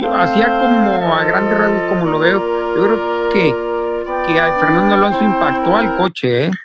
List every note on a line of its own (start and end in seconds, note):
0.00 1.00 A3
0.00 1.02 C4
0.00 0.99 C5
0.00 1.01 F5
0.99 2.02 F3
0.99 4.55 F4
0.99 2.00 A4
0.99 2.02 D#5
2.02 4.05 A#3
2.02 4.05 A#4
2.02 4.05 D5
4.05 5.07 B3
4.05 5.06 D5
4.05 6.08 G5
4.55 5.06 D4
5.08 6.08 C4
5.08 6.08 E4
5.08 5.60 C5
5.61 6.08 A#4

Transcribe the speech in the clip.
hacía como a grandes rasgos como lo veo, yo creo que, que Fernando Alonso impactó al coche, ¿eh?